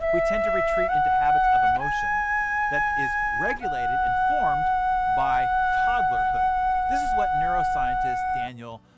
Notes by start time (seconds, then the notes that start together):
0.00 E5
0.88 F#5
1.78 G#5
3.60 F#5